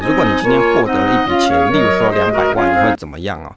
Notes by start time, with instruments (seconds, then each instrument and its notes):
0.00 bassoon C4, clarinet D#4, oboe D#5, flute G#5
0.43 bassoon A#3, clarinet F4, oboe C#5
0.83 bassoon C4, clarinet D#4, oboe D#5, flute F#5
1.25 bassoon C#4, clarinet F4, flute F5
1.49 clarinet G#4, oboe C#5
1.69 bassoon F#3, clarinet A#4, flute D#5
2.11 bassoon G#3, clarinet G#4, oboe C5
2.32 clarinet F#4, oboe A#4
2.53 bassoon C#4, clarinet F4, oboe G#4, flute F5
2.73 bassoon C4, clarinet D#4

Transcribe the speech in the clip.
如果你今天获得了一笔钱，例如说两百万，你会怎么样啊？